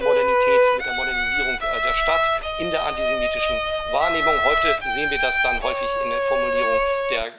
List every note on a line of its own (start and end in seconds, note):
0.00 0.79 B4
0.79 1.59 F#5
1.60 2.40 E5
2.42 4.00 D#5
4.00 4.80 E5
4.80 5.60 G5
5.61 7.21 C#5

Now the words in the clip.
Modernität, mit der Modernisierung äh, der Stadt in der antisemitischen Wahrnehmung. Heute sehen wir das dann häufig in der Formulierung der,